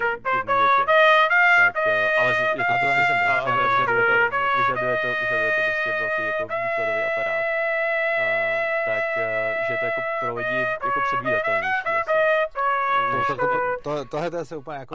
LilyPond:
\new Staff \with { instrumentName = "trumpet" } { \time 4/4 \tempo 4 = 139 ais'8 c''8 cis''4 dis''4 f''4 | dis''2 f''2 | cis''4 ais'4 cis''4 dis''4~ | dis''2. e''4~ |
e''1~ | e''1 | dis''4 cis''4 dis''8 e''8 fis''8 e''8 | dis''4 cis''2 b'4 | }